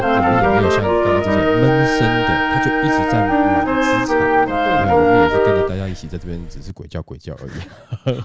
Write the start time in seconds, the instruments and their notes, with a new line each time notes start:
0.00 bassoon A3, clarinet C4, oboe C5, flute F5
0.22 bassoon F3, oboe A4
0.40 bassoon G3, clarinet G4, oboe A#4
0.60 bassoon A3, oboe C5, flute D#5
0.81 bassoon A#3, clarinet F4, oboe A#4, flute D5
1.04 bassoon G#3
1.20 bassoon G3, clarinet D#4, flute D#5
1.43 bassoon D#3
1.65 flute G5
2.86 bassoon D#4
3.07 flute F5
3.27 bassoon D4, flute G5
3.64 bassoon C4, oboe C5, flute G#5
4.07 bassoon A#3, oboe G4, flute G5
4.46 bassoon G#3, oboe C5, flute F5
4.88 bassoon A#3, clarinet D4, oboe A#4
5.28 bassoon D#3, clarinet G4, flute D#5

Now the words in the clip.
么我们也没有像刚刚这些闷声的，他就一直在买资产嘛？对不对？我们也是跟着大家一起在这边，只是鬼叫鬼叫而已。